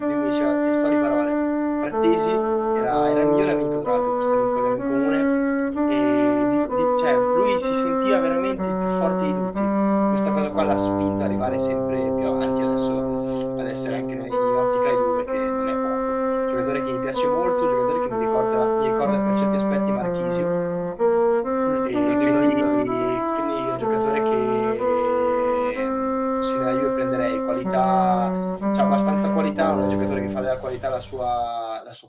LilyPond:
\new Staff \with { instrumentName = "bassoon" } { \time 4/4 \tempo 4 = 63 d'2 a4 d4 | b4 cis'4 d'4 b4 | c'4 fis4 g4 g,4 | c2. b4 |
c'2 b4 a4 | g4 f4 ais8 c'8 d'4 | e'4 a4 b4 c'4~ | c'4 fis4 g4 g,4 | }